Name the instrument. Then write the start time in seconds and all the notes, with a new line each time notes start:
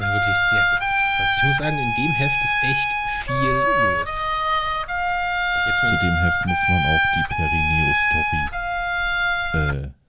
oboe
0.00 F5
0.80 G5
1.61 G#5
3.27 C#5
4.05 D#5
4.88 F5
6.47 G5
7.29 G#5
8.52 F5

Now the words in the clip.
ja wirklich sehr, sehr kurz gefasst. Ich muss sagen, in dem Heft ist echt viel los. Zu dem Heft muss man auch die Perineo-Story äh,